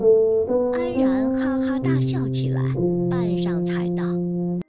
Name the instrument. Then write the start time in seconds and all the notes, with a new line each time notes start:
tuba
0.00 A3
0.47 B3
0.94 C4
1.82 C3
2.77 F3